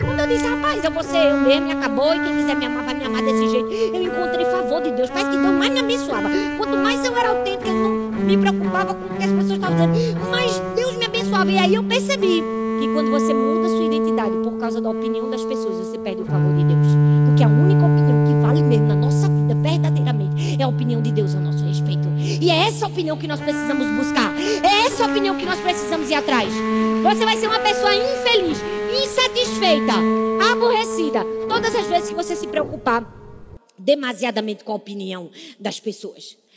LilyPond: \new Staff \with { instrumentName = "double bass" } { \time 4/4 \tempo 4 = 59 d'4 cis'4 d'4 a4 | b4 cis'4 d'8 cis'8 b8 a8 | g8 fis8 g8 e8 fis4 g4 | a1 |
d1~ | d2. d'4~ | d'8 cis'8 gis4 a4 b4 | gis4 a2 gis4 | }